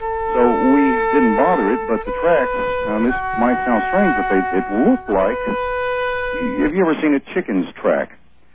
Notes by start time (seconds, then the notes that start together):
0.00 A4
2.05 B4
3.07 F#4
5.17 B4